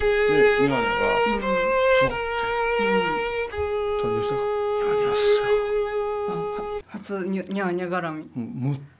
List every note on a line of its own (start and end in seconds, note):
0.00 0.69 G#4
0.69 1.39 A#4
1.41 2.09 C5
2.09 3.48 A#4
3.51 6.81 G#4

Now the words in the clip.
でニャーニャがうん。座って、うん。ただ吉田が「ニャーニャっすよ。あは初にニャーニャ絡み」むっ